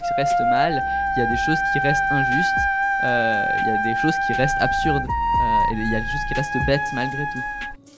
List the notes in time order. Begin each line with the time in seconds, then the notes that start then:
0.00 F5
0.67 G5
5.07 A#5
5.71 G#5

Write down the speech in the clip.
qui restent mal, il y a des choses qui restent injustes, euh, il y a des choses qui restent absurdes euh, et il y a des choses qui restent bêtes malgré tout.